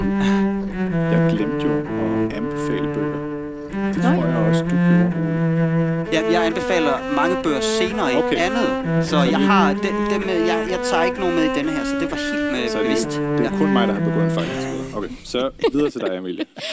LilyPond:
\new Staff \with { instrumentName = "cello" } { \time 4/4 \tempo 4 = 129 g4. fis8 e4 d4 | a,4 d2. | g8 f8 e4 f4 e4~ | e4 a4 b4 c'4 |
a4 b4 c'4 e8 f8 | g4 gis4 a4 b4 | c'4 cis'4 d'4 a4 | d4 g4 e4 c4 | }